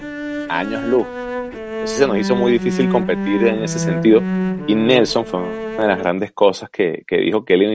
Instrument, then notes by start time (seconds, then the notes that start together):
cello
0.00 D4
0.49 C#4
0.99 B3
1.53 A3
2.04 G3
2.56 F#3
3.06 G3
3.57 E3
4.10 F#3
4.58 D3
5.08 A3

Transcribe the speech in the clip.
años luz. Entonces se nos hizo muy difícil competir en ese sentido. Y Nelson fue una de las grandes cosas que, que dijo que él iba a